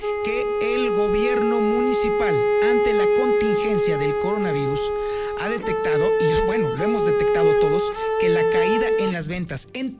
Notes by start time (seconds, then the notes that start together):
0.00 G#4
5.61 A4
6.77 G#4
7.95 A4